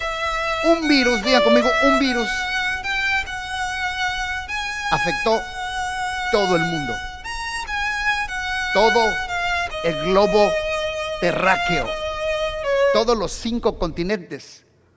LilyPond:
\new Staff \with { instrumentName = "violin" } { \time 4/4 \tempo 4 = 147 e''2 fis''4 d''4 | e''4 fis''2 g''4 | fis''2. gis''4~ | gis''4 fis''2.~ |
fis''4.~ fis''16 ais''4 gis''4~ gis''16~ | gis''16 fis''2~ fis''8 f''4 dis''16~ | dis''1 | f''4 dis''2 cis''4 | }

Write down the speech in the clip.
un virus, digan conmigo, un virus afectó todo el mundo, todo el globo terráqueo, todos los cinco continentes,